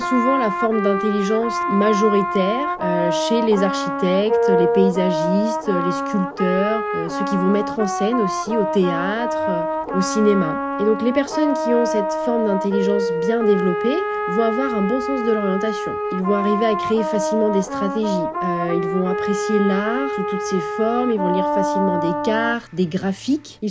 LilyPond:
\new Staff \with { instrumentName = "trombone" } { \time 4/4 \tempo 4 = 85 f'4 g'4 f'2 | dis'4 cis'4 ais4 dis'4 | cis'4 gis'4 cis'4 fis'8 f'8 | dis'8 cis'8 dis'4 cis'2 |
dis'2 ais'4 gis'4~ | gis'2. f'4 | dis'4 cis'8 dis'8 f'8 g'8 gis'4~ | gis'2 d'2 | }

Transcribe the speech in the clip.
souvent la forme d'intelligence majoritaire euh, chez les architectes, les paysagistes, les sculpteurs, euh, ceux qui vont mettre en scène aussi au théâtre, au cinéma. Et donc les personnes qui ont cette forme d'intelligence bien développée vont avoir un bon sens de l'orientation. Ils vont arriver à créer facilement des stratégies. Euh, ils vont apprécier l'art sous toutes ses formes. Ils vont lire facilement des cartes, des graphiques. Ils